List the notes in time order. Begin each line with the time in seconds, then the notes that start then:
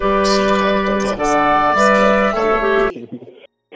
0.00 G3 G4 B4 D5
1.17 D3 A4 D5 F#5
1.74 G3 B4 E5
2.33 A3 A4 C#5
2.61 G4